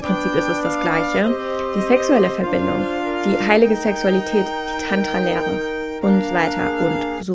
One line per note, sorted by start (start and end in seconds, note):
0.00 1.22 B3
0.00 1.22 D4
0.00 1.20 D5
0.00 0.62 G5
0.64 1.22 F5
1.22 2.43 C4
1.22 2.40 G4
1.22 3.02 C5
1.22 2.42 D#5
2.40 3.62 D4
2.40 3.60 F4
2.40 3.60 F5
3.03 6.62 A#4
3.60 6.00 D#4
3.60 4.82 D#4
3.60 6.00 G5
4.83 6.01 D#3
6.01 7.21 A#3
6.01 7.22 D4
6.01 7.22 F5
6.62 7.21 G#4